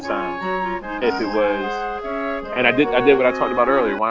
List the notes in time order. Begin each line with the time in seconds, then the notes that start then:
0.00 C#3 F4 C#5 G#5
0.38 F#3 F#4 A#5
0.61 F4
0.80 G#3 D#4 C5 G#5
1.01 C#4 A#4 F#5
1.19 D#4 C5 G#5
1.60 G#4 F#5
2.01 C#4 C#5 E5
2.42 G#3 C5 D#5
2.80 A#3 F#4 C#5 F#5
3.20 C4 D#5 G#5
3.61 C#4 F4 C#5
3.84 B4